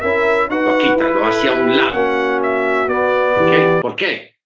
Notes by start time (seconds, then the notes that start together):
0.00 C#4 E4 A#4 E5
0.48 D#4 F#4 B4 F#5
0.94 E4 B4
1.23 A4
1.45 G4
1.92 A#3 C#4 F#4 F#5
2.42 E5
2.87 B3 D5
3.36 E3 G4